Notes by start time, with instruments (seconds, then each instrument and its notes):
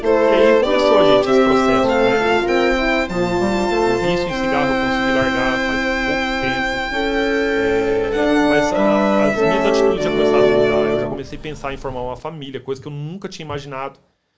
0.00 bassoon A3, horn E4, viola A4, violin C5
0.62 bassoon B3, horn D4, viola G4, violin D5
1.23 bassoon C4, horn C4, violin E5
1.82 bassoon A3
1.88 viola A4, violin F5
2.19 horn F4
2.44 bassoon C4, viola A#4, violin G5
2.76 horn E4, viola C5
3.09 bassoon F3, horn F4, violin A5
3.39 bassoon G3
3.69 bassoon A3
4.00 bassoon F3
4.28 bassoon C4, horn E4, violin G5
6.89 bassoon C#4, viola A4
8.11 horn D4, bassoon D4, violin F#5
8.73 bassoon G3, viola B4, violin E5
9.34 bassoon A3, horn C#4, viola A4
9.66 viola G4
9.96 bassoon D3, horn A3, viola F#4, violin D5